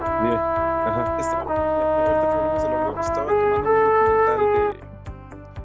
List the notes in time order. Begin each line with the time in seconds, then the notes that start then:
0.00 E4
1.47 D#4
2.95 E4
3.27 G#4
3.64 A4
4.36 G#4